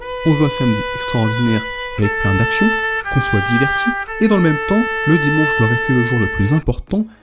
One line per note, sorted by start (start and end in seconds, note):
0.00 2.01 B4
2.01 3.03 A4
3.04 4.05 G4
4.06 6.61 A4